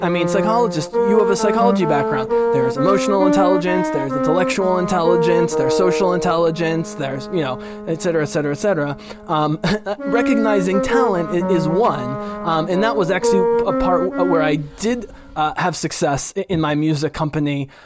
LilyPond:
\new Staff \with { instrumentName = "bassoon" } { \time 4/4 \tempo 4 = 132 f2 ais4 a8 g8 | a4 ais4 c'4 d'4 | dis'4 c'4 gis4 ais4 | dis2 gis2~ |
gis1~ | gis2 cis'4. c'8 | ais8 gis8 fis4 gis2 | cis4 ais4 c'4 cis'4 | }